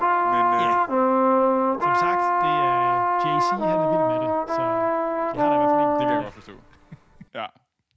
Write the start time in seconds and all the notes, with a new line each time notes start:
0.00 F4
0.88 C4
1.80 F4
3.58 D#4
4.47 E4
5.35 D4